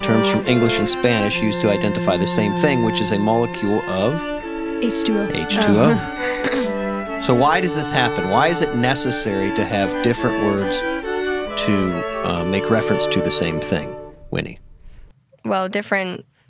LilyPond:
<<
  \new Staff \with { instrumentName = "violin" } { \time 4/4 \tempo 4 = 136 d''4 f''4 g''4 a''4~ | a''1~ | a''2.~ a''8 g''8 | fis''8 g''8 fis''2 e''4~ |
e''4 fis''2.~ | fis''8 g''8 a''4 fis''8 g''8 a''4 | g''4 fis''4 e''2 | d''1 | }
  \new Staff \with { instrumentName = "violin" } { \time 4/4 ais'4 c''2.~ | c''1~ | c''4 d''4 a'2~ | a'2 b'2 |
a'1~ | a'2 b'4 cis''4 | b'4 a'8 d''4. cis''4 | a'1 | }
  \new Staff \with { instrumentName = "viola" } { \time 4/4 g'4 f'4. e'8 f'4~ | f'1~ | f'2 e'2 | d'1 |
cis'4 d'2.~ | d'4 e'4 d'4 e'4 | d'8 e'8 fis'4 b'4 a'8 g'8 | fis'1 | }
  \new Staff \with { instrumentName = "cello" } { \time 4/4 g4 a4 c'4 f4~ | f1 | f'4 d'4 cis'2 | d'4. cis'8 b8 a8 g4 |
a4 d2. | d'4 cis'4 b4 a4 | b8 cis'8 d'4 gis4 a4 | d1 | }
>>